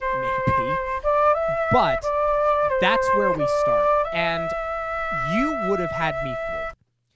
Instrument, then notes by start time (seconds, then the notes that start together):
flute
0.01 C5
1.03 D5
1.33 E5
2.02 D5
2.69 C5
3.38 D5
4.04 E5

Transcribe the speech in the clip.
Maybe. But that's where we start. And you would have had me fooled.